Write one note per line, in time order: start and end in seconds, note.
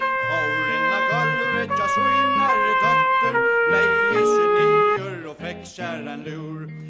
0.00 1.67 C5
1.69 2.48 C#5
2.48 3.31 C5
3.33 4.14 A#4
4.14 4.97 G#4